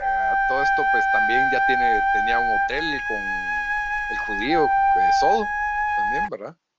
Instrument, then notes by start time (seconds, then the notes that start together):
flute
0.00 G5
2.68 G#5
4.48 G5
5.37 G#5